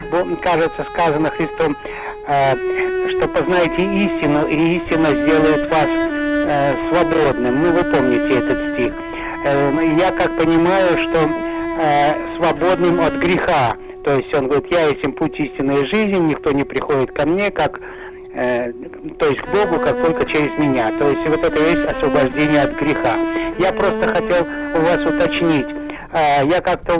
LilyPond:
\new Staff \with { instrumentName = "cello" } { \time 4/4 \tempo 4 = 74 gis'2. fis'4 | e'2 d'4 e'8 d'8 | e'4 d'2 e'4~ | e'2.~ e'8 cis'8~ |
cis'8 fis'2.~ fis'8~ | fis'1 | b4 e'4. d'8 c'8 d'8 | e'4 a4 d'2 | }